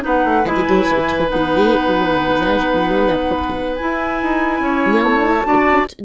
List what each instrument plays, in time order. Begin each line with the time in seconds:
0.00 bassoon B3, clarinet D#4, oboe B4, flute F#5
0.24 bassoon A3
0.45 bassoon G#3, clarinet E4, flute G#5
0.68 bassoon F#3
0.88 bassoon E3
1.27 bassoon B3, clarinet D#4, flute F#5
3.75 clarinet E4, bassoon E4, flute G#5
4.22 bassoon D#4
4.59 bassoon C#4, oboe C#5
5.03 bassoon A3, flute A5
5.44 bassoon D4, clarinet F#4, oboe D5